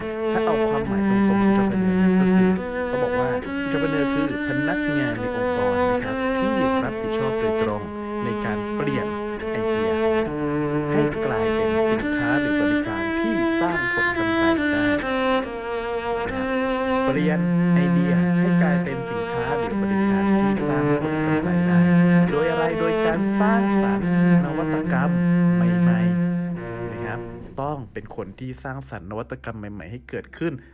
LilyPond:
\new Staff \with { instrumentName = "cello" } { \time 4/4 \tempo 4 = 70 a4 g4 fis4 b4 | cis'4 d'4 b4 c'4 | a4 gis2 a4 | d4 a4 d'4 e'4 |
f'8 e'8 d'8 c'8 ais4 c'4 | f2 ais4 g4 | d8 dis8 f4 ais8 a8 g4 | f8 dis8 f2 ais,4 | }